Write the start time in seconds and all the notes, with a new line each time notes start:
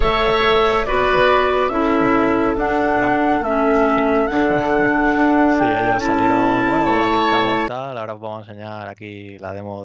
0.00 A3 A4 C#5 E5
0.85 B3 F#4 B4 D5
1.68 C#4 E4 A4 E5
2.56 D4 F#5
3.40 A3 C#4 E5
4.26 D3 D4 F#5
5.15 D4
5.59 G5
5.96 C#4 E4 A5
6.85 A3 C#5